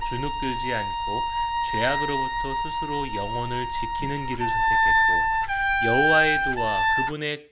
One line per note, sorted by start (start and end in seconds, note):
0.00 4.36 A#5
4.39 5.48 A5
5.48 6.56 G5
6.56 7.11 A5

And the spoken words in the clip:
주눅들지 않고 죄악으로부터 스스로 영혼을 지키는 길을 선택했고 여호와의 도와 그분의